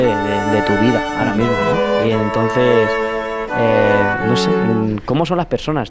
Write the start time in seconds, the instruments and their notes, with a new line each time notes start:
0.00 trombone D4, cello D4, oboe A4, violin F#5
1.37 cello G#3, trombone B3, oboe B4, violin E5
1.73 violin D5
2.10 cello A3, trombone E4, oboe A4, violin C#5
3.47 cello B3, trombone D4, oboe F#4, violin B4
4.18 cello F#3, trombone C#4, violin A4